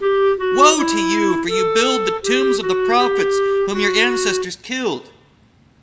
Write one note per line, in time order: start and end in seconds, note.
0.00 0.37 G4
0.37 0.74 F#4
0.75 1.46 E4
1.46 2.21 A4
2.23 2.60 G4
2.60 2.96 F#4
2.96 3.70 G4
3.71 4.45 F#4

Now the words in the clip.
Woe to you, for you build the tombs of the prophets whom your ancestors killed.